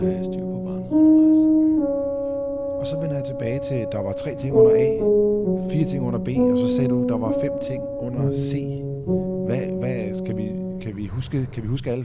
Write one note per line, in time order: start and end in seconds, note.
0.00 0.90 F#3
0.90 1.77 D#4
1.77 4.50 C#4
4.53 4.98 A3
4.99 5.44 G#3
5.44 6.35 F#3
6.35 7.25 B3
7.25 8.16 C#4
8.16 9.07 C#3
9.07 10.88 F#3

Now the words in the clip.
have styr på barnet undervejs. Og så vender jeg tilbage til, der var tre ting under A, fire ting under B, og så sagde du, der var fem ting under C. Hvad, hvad skal vi, kan vi huske, kan vi huske alle